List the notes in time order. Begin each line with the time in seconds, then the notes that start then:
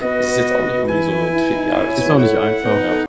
0.00 B3 F#4 B4 D#5
0.87 E3 E4 G#5
1.32 E4
1.53 D#4
1.75 C#4 C#5
1.97 B3
2.18 A3 F#5
2.63 B3 D#4 B4
2.87 A4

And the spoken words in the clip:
das ist jetzt auch nicht unbedingt so trivial. Ist auch nicht einfach, ja.